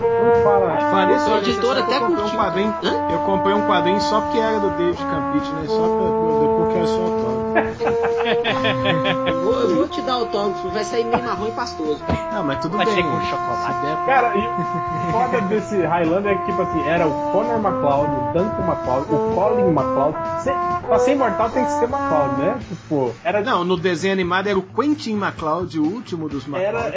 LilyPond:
\new Staff \with { instrumentName = "trombone" } { \time 4/4 \tempo 4 = 85 ais4 d'4 g'8 f'8 e'4 | d'2. cis'4 | a2. ais4 | c'2 f'2~ |
f'4 e'4 f'2~ | f'2 e'4 f'4 | d'4 c'8 d'8 e'4 a8 b8 | c'8 e'8 f'8 b8 e'8 d'8 cis'4 | }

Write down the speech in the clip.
Não fala. Olha, você editor até eu comprei um quadrinho. Hã? Eu comprei um quadrinho só porque era do David Campite, né? Só pra, depois que era seu autógrafo. Eu vou, eu vou te dar autógrafo, vai sair meio marrom e pastoso. Ah, mas tudo Vai bem. ser com chocolate. Der- Cara, e o foda desse Highlander é que, tipo assim, era o Connor McCloud, o Duncan McCloud, o Colin McCloud. Cê, pra ser imortal tem que ser McCloud, né? Tipo, era. Não, no desenho animado era o Quentin MacLeod, o último dos Era, MacLeod.